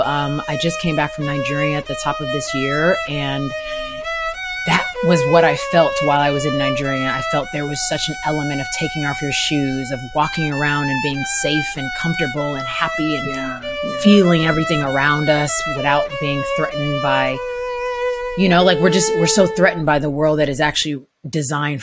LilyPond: \new Staff \with { instrumentName = "violin" } { \time 4/4 \tempo 4 = 97 dis''2 cis''4 dis''4 | e''4 dis''4. e''8 fis''4 | b'4 cis''4 d''4 e''4 | fis''1~ |
fis''8 g''8 a''4 g''4 fis''4 | e''2 d''4 e''4 | fis''4 e''8 d''8 cis''4 d''4 | b'2 a'2 | }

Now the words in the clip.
Um, I just came back from Nigeria at the top of this year, and was what I felt while I was in Nigeria. I felt there was such an element of taking off your shoes, of walking around and being safe and comfortable and happy and Yeah. yeah. feeling everything around us without being threatened by you know like we're just we're so threatened by the world that is actually designed